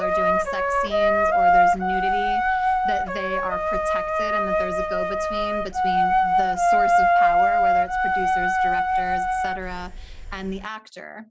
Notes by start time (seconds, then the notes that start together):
0.00 D#5
0.45 C#5
0.89 D#5
1.31 F5
1.79 F#5
3.07 C#5
3.49 D#5
5.71 F#5
6.55 F5
7.86 F#5